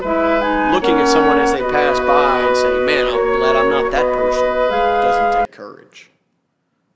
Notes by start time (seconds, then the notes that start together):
0.00 G#3 E4 B4 E5
0.40 D#4 G#5
0.80 A#3 C#4 C#5 F#5
1.56 B3 F#4 B4 D#5
3.12 A#3 C#5
3.93 B3 B4 D#5
4.69 G#3 G#4 F5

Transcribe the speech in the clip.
Looking at someone as they pass by and saying, Man, I'm glad I'm not that person, doesn't take courage.